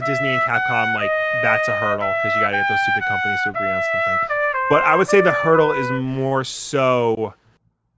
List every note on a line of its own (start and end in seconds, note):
0.00 0.50 E5
0.52 0.99 F#5
0.99 1.99 D#5
2.00 2.50 E5
2.51 3.00 G5
3.00 3.50 F#5
3.54 4.28 E5
4.28 4.53 D5
4.53 5.04 C5
5.07 5.53 D5
5.53 6.03 B4